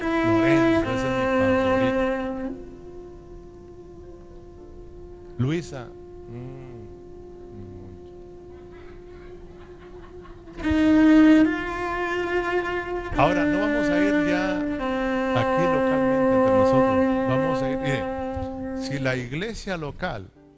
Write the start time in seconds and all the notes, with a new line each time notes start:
0.00 E4
0.84 C4
2.48 F4
10.62 D#4
11.45 F4
13.14 D4
14.79 C4